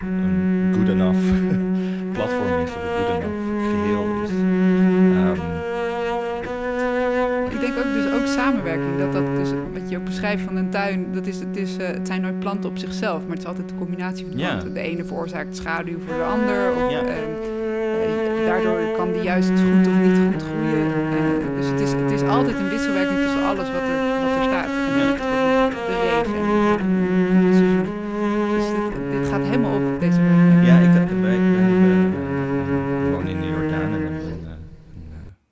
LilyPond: \new Staff \with { instrumentName = "cello" } { \time 4/4 \tempo 4 = 56 fis2 b8 ais8 gis4 | fis4 ais4 b4 cis'4 | cis4 fis2.~ | fis2. b4 |
a2 fis4 dis4 | cis4 cis'4 c'4 cis'8 c'8 | ais8 gis8 fis4 gis4 cis4 | f4 fis4 cis4 dis4 | }